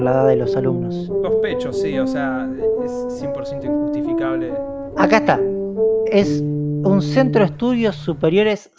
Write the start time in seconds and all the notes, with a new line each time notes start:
0.00 B3
0.19 A3
0.43 G3
0.64 F3
1.09 G3
1.26 A3
1.49 B3
1.71 G3
1.91 C4
2.59 A3
2.76 B3
3.20 C#4
3.64 D4
4.04 E4
4.48 C#4
4.95 D4
5.34 G3
5.75 A3
6.20 D3